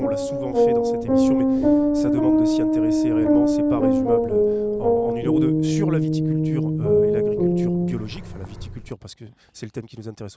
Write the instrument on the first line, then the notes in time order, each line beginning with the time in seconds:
tuba
0.00 C#4
0.53 A#3
1.07 C4
1.62 D4
2.16 D#4
3.24 D4
3.80 C4
4.05 A#3
4.29 G#3
4.82 A#3
5.22 D#3
6.84 G#3
7.38 F3